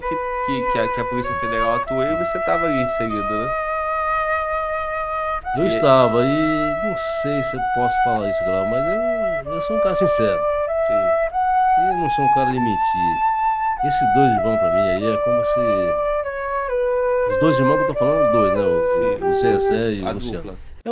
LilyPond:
\new Staff \with { instrumentName = "flute" } { \time 4/4 \tempo 4 = 97 b'2 cis''4 e''4~ | e''4 dis''2.~ | dis''8. fis''16 e''2.~ | e''16 fis''4 e''2 d''8.~ |
d''4~ d''16 e''4 fis''4 gis''8.~ | gis''16 a''2 fis''4 e''8.~ | e''16 d''2 cis''8. b'4 | c''4 d''4 b'4 g'4 | }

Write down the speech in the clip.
que, que, que, a, que a Polícia Federal atua Hum. e você tava ali inserido, né? Eu E- estava e não sei se eu posso falar isso, Grau, mas eu, eu sou um cara sincero. Sim. E não sou um cara de mentir. Esses dois irmãos pra mim aí é como se. Os dois irmãos que eu tô falando, os dois, né? O, Sim, o, Zezé e o Luciano. dupla. É